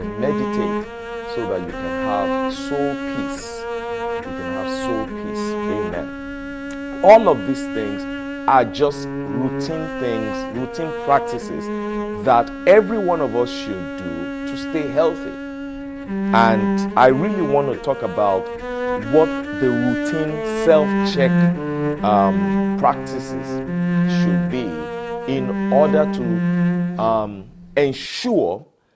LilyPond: \new Staff \with { instrumentName = "cello" } { \time 4/4 \tempo 4 = 71 gis4 ais4 c'4 cis'4 | ais4 c'4 gis4 cis'4~ | cis'2~ cis'8 cis4 c'8~ | c'8 ais4 gis4 cis'4.~ |
cis'2. g4 | gis4 ais4 b8 cis'8 d'4 | a8 g8 f8 d8 g4 c4 | f4 ais4 g4 f4 | }